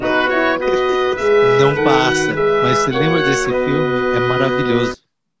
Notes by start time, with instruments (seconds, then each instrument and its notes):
0.00 tuba B3, horn D#4, trumpet F#4, oboe B4
0.29 horn E4, oboe C#5
0.59 horn F#4, trumpet B4, oboe D#5
1.16 tuba G#3, horn G#4, oboe E5
1.75 tuba D#3, horn A4, oboe F#5
2.02 horn F#4
2.32 tuba G#3, horn G#4, oboe E5
2.90 tuba A#3, horn F#4, trumpet C#5, oboe F#5
3.48 tuba B3, trumpet B4, oboe D#5